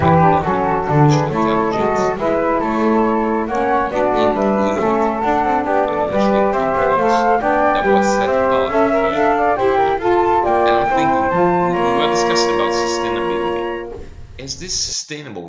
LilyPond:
<<
  \new Staff \with { instrumentName = "flute" } { \time 4/4 \tempo 4 = 138 b'4 a'4. b'8 cis''4 | dis''4 e''4 cis''2 | fis''4 d''4 e''2 | fis''4 d''2 e''4 |
f''4 g''2 e''4~ | e''4 f''4 g''4 a''4 | g''2 a''4 ais''4~ | ais''1 | }
  \new Staff \with { instrumentName = "flute" } { \time 4/4 g'4 fis'4. gis'8 a'4~ | a'4 b'4 a'2 | cis''4 fis'4 b'4 a'4~ | a'4 g'8 a'8 b'4 c''4~ |
c''4 d''4 b'4 c''4 | e''4. d''8 c''8 ais'8 a'4 | d''4 c''2 cis''4~ | cis''1 | }
  \new Staff \with { instrumentName = "saxophone" } { \time 4/4 e'8 d'8 cis'4 d'4 e'4 | fis'4 e'2. | cis'4 d'2 cis'4 | d'2 g'2 |
a'4 d'4 g'2 | a'8 ais'8 a'4 g'4 f'4~ | f'4 e'4 f'2~ | f'1 | }
  \new Staff \with { instrumentName = "double bass" } { \time 4/4 e4 fis4 d4 a4 | gis8 fis8 gis4 a2 | ais4 b8 a8 g4 a4 | d'8 c'8 b4 g4 c'8 b8 |
a4 b4 g4 c'4 | cis'4 d'4 e'4 f'4 | ais4 c'4 f4 ais4~ | ais1 | }
>>